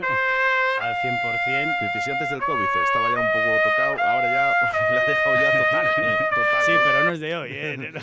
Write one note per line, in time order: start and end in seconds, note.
0.02 0.80 C5
0.80 2.38 F5
2.39 3.15 C#5
3.15 3.94 D#5
3.97 4.72 F5
4.72 6.30 D#5
6.31 7.09 D5